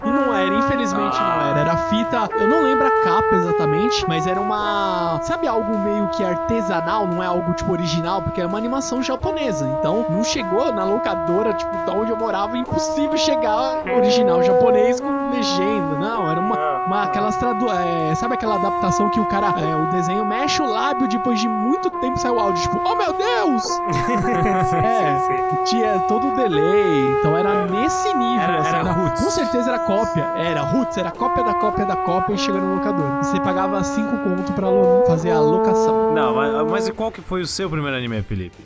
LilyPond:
\new Staff \with { instrumentName = "trombone" } { \time 4/4 \tempo 4 = 52 cis'4 e'4 a'4 gis'8 fis'8 | e'1 | dis'4 e'2 dis'4 | b4 cis'4 fis'2 |
f'4 fis'2 f'4 | fis'8 f'8 fis'2 gis'4 | fis'4 e'2 f'8 fis'8 | cis'2 b8 a4. | }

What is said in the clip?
E não era, infelizmente ah. não era. Era fita. Eu não lembro a capa exatamente, mas era uma. Sabe algo meio que artesanal, não é algo tipo original, porque é uma animação japonesa. Então não chegou na locadora, tipo, da onde eu morava, impossível chegar original japonês com legenda. Não, era uma. Não, uma não. Aquelas tradu é, Sabe aquela adaptação que o cara. É, o desenho mexe o lábio depois de muito tempo sai o áudio, tipo, oh meu Deus! sim, é, sim, sim. tinha todo o delay. Então era é. nesse nível. Era, assim, era, Roots. Com certeza era cópia. Era Roots, era cópia da cópia da cópia e chegou no locador. E você pagava 5 conto pra fazer a locação. Não, mas, mas qual que foi o seu primeiro anime, Felipe?